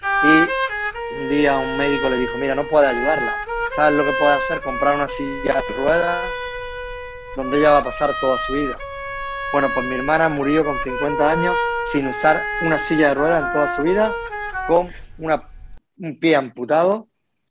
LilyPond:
\new Staff \with { instrumentName = "oboe" } { \time 4/4 \tempo 4 = 130 g'4 c''8 gis'8 ais'2~ | ais'2 gis'4. ais'8 | c''2 cis''4 b'4~ | b'1 |
cis''4 dis''2 cis''4~ | cis''2~ cis''8 dis''8 cis''8 b'8 | ais'2 gis'2~ | gis'8 fis'8 f'4 ais'4 gis'8 fis'8 | }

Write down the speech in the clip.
Y un día un médico le dijo, mira, no puede ayudarla. ¿Sabes lo que puede hacer? Comprar una silla de ruedas donde ella va a pasar toda su vida. Bueno, pues mi hermana murió con 50 años sin usar una silla de ruedas en toda su vida, con una, un pie amputado,